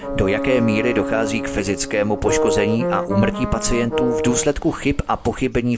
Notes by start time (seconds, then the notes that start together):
0.00 C#3
2.22 D#3
2.78 F3
3.09 G3
3.31 G#3
3.89 D#3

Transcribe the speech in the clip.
do jaké míry dochází k fyzickému poškození a úmrtí pacientů v důsledku chyb a pochybení